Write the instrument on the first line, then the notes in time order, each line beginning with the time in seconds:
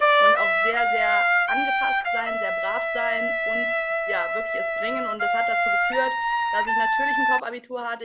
trumpet
0.00 D5
0.35 E5
0.76 F5
1.47 G5
2.04 F5
2.25 E5
5.19 F5
5.92 A#5
6.66 A5